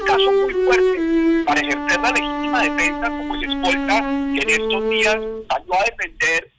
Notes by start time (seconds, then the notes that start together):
0.00 G4
0.51 F#4
0.96 E4
1.48 D4
3.44 C#4
4.43 A3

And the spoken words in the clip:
caso muy fuerte para ejercer la legítima defensa, como el escolta, que en estos días salió a defender